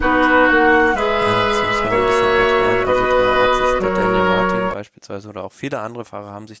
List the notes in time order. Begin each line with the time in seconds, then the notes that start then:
0.00 B3 D#4 F#4 B4
0.48 A#3 F#5
0.93 G#3 G#4 B4 E5
1.89 A#3 F#4 C#5
2.85 B3 B4 D#5
3.79 F#3 A#4 C#5